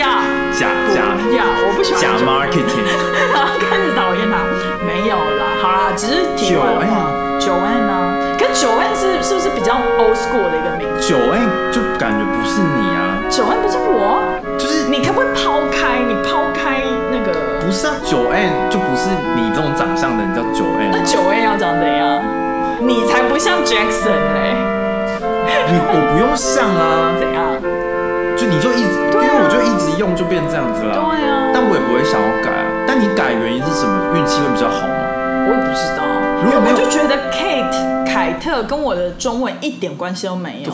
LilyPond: <<
  \new Staff \with { instrumentName = "flute" } { \time 4/4 \tempo 4 = 50 cis''2. dis''4~ | dis''4 f''2. | g''4 gis''2 fis''4 | e''2. fis''4 |
gis''4 a''4 f''8 gis''8 d''4 | e''4 f''4 e''4 c''4 | d''4 e''4 c''2 | d''4 e''4 d''4 e''4 | }
  \new Staff \with { instrumentName = "oboe" } { \time 4/4 gis'4 ais'8 c''8 cis''2 | c''4 cis''2.~ | cis''4 dis''4 cis''4. c''8 | cis''2. b'4~ |
b'4 a'2 d''4~ | d''4 c''8 d''8 c''4 a'4~ | a'4 b'4 a'2 | g'1 | }
  \new Staff \with { instrumentName = "clarinet" } { \time 4/4 f'4. fis'8 gis'4 ais'4 | gis'1 | ais'4 gis'8 fis'8 e'4 fis'4 | gis'2 a'4 fis'4 |
e'2 d'8 e'8 f'4 | ais'4 a'4 g'4 f'4~ | f'4 e'2. | d'4 c'4 d'4 c'4 | }
  \new Staff \with { instrumentName = "bassoon" } { \time 4/4 cis'8 c'8 ais4 f4 fis4 | gis4 cis4 cis'4 c'4 | ais4 c'4 cis'4 dis'4 | cis'2. dis'4 |
e'4 cis'4 d'8 c'8 ais8 a8 | g4 a4 c'4 f'4 | d'4 gis4 a2 | b4 c'4 b4 c'4 | }
>>